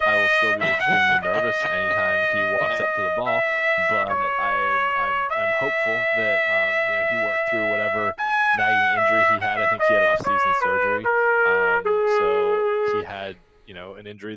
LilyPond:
\new Staff \with { instrumentName = "trumpet" } { \time 4/4 \tempo 4 = 147 dis''4. e''8 fis''4 dis''4~ | dis''1 | e''2 cis''2~ | cis''4 e''2.~ |
e''1 | gis''4 fis''4 e''4 fis''8 e''8 | dis''4 cis''4 b'4 ais'4~ | ais'4 gis'2. | }